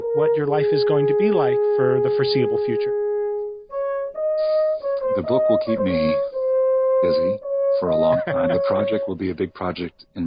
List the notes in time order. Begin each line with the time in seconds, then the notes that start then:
0.00 A#4
0.43 G#4
3.69 C#5
4.14 D#5
4.80 C#5
5.00 C5
5.24 D#5
5.66 C#5
5.77 C5
5.87 C#5
6.32 C5
7.42 C#5
7.84 D#5
8.26 C#5